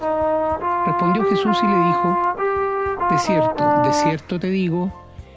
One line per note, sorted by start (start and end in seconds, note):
0.00 0.59 D#4
0.60 1.19 F4
1.19 1.46 G4
1.46 2.35 F4
2.38 2.97 G4
2.99 3.25 F4
3.25 3.55 D#4
3.56 4.15 D4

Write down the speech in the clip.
Respondió Jesús y le dijo, de cierto, de cierto te digo,